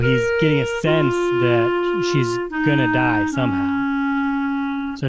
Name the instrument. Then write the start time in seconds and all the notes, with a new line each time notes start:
clarinet
0.01 A#4
0.83 F4
2.50 D#4
3.31 C#4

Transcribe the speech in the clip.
he's getting a sense that she's going to die somehow. So